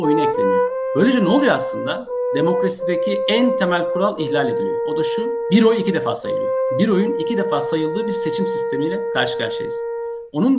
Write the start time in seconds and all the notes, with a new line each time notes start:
0.02 A4
0.33 B4
0.67 C5
2.07 B4
2.78 C5
4.16 A#4
6.22 C5
6.89 A#4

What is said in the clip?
oyuna ekleniyor. Böylece ne oluyor aslında? Demokrasideki en temel kural ihlal ediliyor. O da şu, bir oy iki defa sayılıyor. Bir oyun iki defa sayıldığı bir seçim sistemiyle karşı karşıyayız. Onun